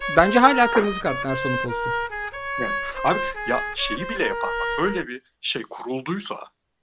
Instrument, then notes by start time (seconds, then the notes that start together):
oboe
0.00 C#5
0.20 C5
0.41 A#4
0.82 D#5
1.04 C#5
1.28 C5
1.67 A#4
2.10 G#4
2.32 C#5
2.94 C5
3.34 G#4
3.77 C#5
3.97 C5
4.19 A#4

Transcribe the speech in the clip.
Bence hala kırmızı kart Nerson'un pozisyonu. Abi ya şeyi bile yapar bak. Öyle bir şey kurulduysa,